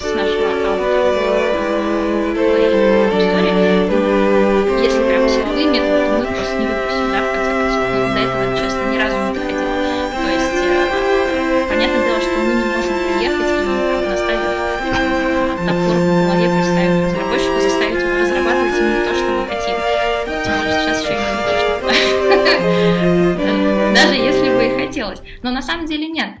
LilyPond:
<<
  \new Staff \with { instrumentName = "violin" } { \time 4/4 \tempo 4 = 77 d''2. c''4 | d''4 b'4 c''4 d''4 | e''1 | g''2. a''4~ |
a''2 g''2 | a''2 ais''4 gis''4~ | gis''4 f''4 g''4 f''4 | dis''8 d''8 dis''4 d''4 c''4 | }
  \new Staff \with { instrumentName = "violin" } { \time 4/4 a'4 b'2 a'4~ | a'4 g'4. fis'8 g'4~ | g'1~ | g'4 c''2.~ |
c''4 d''2 c''4~ | c''1 | ais'4 d''4 dis''4 d''4 | c''2 b'4 g'4 | }
  \new Staff \with { instrumentName = "viola" } { \time 4/4 fis'2 e'2 | d'2 c'4 d'4 | c'1 | d'4 e'8 f'8 g'8 e'8 f'4~ |
f'2. e'4 | f'2 g'4 f'4~ | f'4 ais'2~ ais'8 gis'8 | g'4 gis'8 f'8 d'8 dis'16 f'16 dis'4 | }
  \new Staff \with { instrumentName = "cello" } { \time 4/4 d'8 cis'8 b8 a8 gis4 a8 g8 | fis4 g4 a4 b4 | c'2 c4 c'4 | b4 c'8 d'8 e'8 c'8 d'8 e'8 |
f'8 e'8 d'8 c'8 ais4 c'4 | f2 e'4 f'8 c'8 | d'8 c'8 ais4 dis'4 ais4 | c'4 f4 g4 c4 | }
>>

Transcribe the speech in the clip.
с нашего аккаунта в Google Play и в App Store, ну, если прям силовые методы, то мы просто не выпустим, да, в конце концов. Но до этого, честно, ни разу не доходило. То есть, понятное дело, что мы не можем приехать и там, наставив э, топор в голове, представив разработчику, заставить его разрабатывать именно то, что мы хотим. Вот, тем более сейчас еще и не улетишь никуда. Даже если бы и хотелось. Но на самом деле нет.